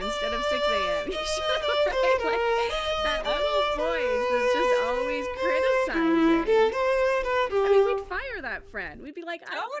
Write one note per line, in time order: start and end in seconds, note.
0.00 1.07 D5
1.12 1.61 D#5
1.61 1.88 D5
1.92 2.18 C5
2.18 2.69 A#4
2.69 3.23 D#5
3.24 3.78 D5
3.78 5.36 B4
5.36 5.89 C5
5.93 6.46 E4
6.46 6.72 A4
6.72 7.23 C5
7.23 7.50 B4
7.50 8.03 G4